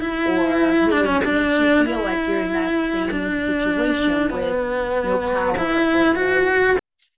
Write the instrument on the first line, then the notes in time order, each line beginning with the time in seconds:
cello
0.00 E4
0.91 D4
1.05 C#4
1.24 D4
1.85 E4
3.11 D4
4.30 B3
5.58 E4
6.15 F#4